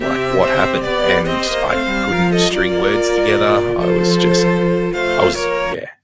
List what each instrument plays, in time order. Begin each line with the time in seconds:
0.00 cello C3, viola C4, violin G4 E5
0.39 cello C4, viola G4, violin C5
0.81 cello B3, violin D5
1.25 cello C4, violin C5 D#5
1.47 cello A#3
1.68 cello A3, viola C4, violin F5
1.86 cello G3
2.09 cello F3, viola F4, violin A#4
2.30 violin A4 D#5
2.52 cello A#3, violin A#4 D5
3.35 cello A#2
3.76 cello F3, violin A4 C5
4.93 cello A3, violin C5 F5
5.33 cello A#3, violin A#4 C#5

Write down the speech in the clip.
Like, what happened? And I couldn't string words together. I was just, I was, yeah,